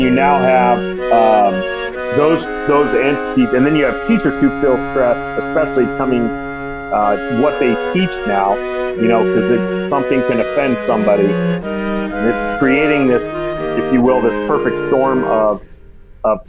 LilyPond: <<
  \new Staff \with { instrumentName = "clarinet" } { \time 4/4 \tempo 4 = 124 cis''2 dis''4 cis''4 | dis''4 fis''2 f''4~ | f''1~ | f''1~ |
f''8 fis''8 f''8 dis''4 cis''4.~ | cis''8 dis''2~ dis''8 cis''4 | dis''4 f''2 dis''4~ | dis''4 c''4 ais'2 | }
  \new Staff \with { instrumentName = "clarinet" } { \time 4/4 ais'2 b'4 cis''4 | b'4 gis'2.~ | gis'1~ | gis'2~ gis'8 cis''4.~ |
cis''4. b'4 ais'4.~ | ais'8 b'2.~ b'8 | ais'4 b'4 ais'8 gis'4 f'8 | g'4 dis'4 f'4 dis'4 | }
  \new Staff \with { instrumentName = "viola" } { \time 4/4 fis'1~ | fis'4 dis'2 cis'4~ | cis'1~ | cis'2~ cis'8 gis'4.~ |
gis'8 fis'2.~ fis'8~ | fis'2 gis'2 | dis'2 d'4 dis'4 | ais4 gis2 g4 | }
  \new Staff \with { instrumentName = "cello" } { \time 4/4 fis2 b4 ais4 | b4 c'2 cis'4~ | cis'4 cis2.~ | cis2~ cis8 cis'4 b8~ |
b8 ais4 b4 fis4.~ | fis8 b4 ais8 gis8 fis8 f4 | g4 gis4 ais4 dis4~ | dis4 gis4 d4 dis4 | }
>>